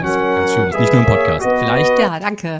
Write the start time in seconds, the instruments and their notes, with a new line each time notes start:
0.00 tuba F#3, trombone C#4, horn A#4, trumpet F#5
0.71 tuba G#3, trombone G#4, horn B4, trumpet E5
1.03 tuba A#3, horn C#5
1.39 tuba B3, trombone F#4, horn B4, trumpet D#5